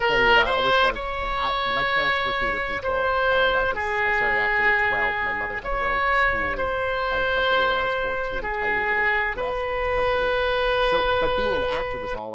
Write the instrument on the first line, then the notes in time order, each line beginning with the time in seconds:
oboe
0.00 A#4
0.45 C5
0.95 C#5
2.83 C5
3.74 G#4
5.63 C#5
6.57 C5
8.42 G#4
9.36 B4